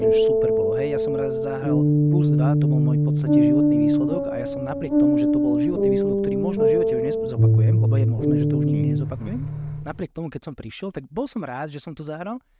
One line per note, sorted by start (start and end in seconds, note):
0.00 1.62 A3
1.62 3.26 D3
3.26 4.07 D4
4.07 4.89 C#4
4.89 5.72 D4
5.75 6.56 G3
6.56 7.36 A3
7.36 8.18 A2
8.19 9.01 D3